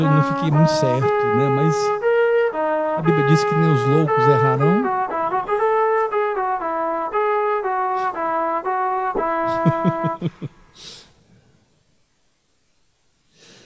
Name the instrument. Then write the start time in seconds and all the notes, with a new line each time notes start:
trombone
0.00 C#4
0.53 D#4
1.00 G#4
2.01 A#4
2.52 D#4
3.04 G#4
4.07 A4
4.59 G#4
4.84 F#4
5.10 E4
5.31 F#4
5.47 G#4
5.59 A4
6.11 G#4
6.35 F#4
6.60 E4
7.12 G#4
7.63 F#4
8.14 E4
8.64 F#4
9.17 E4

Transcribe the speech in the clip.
eu não fiquei muito certo, né? Mas a Bíblia diz que nem os loucos errarão.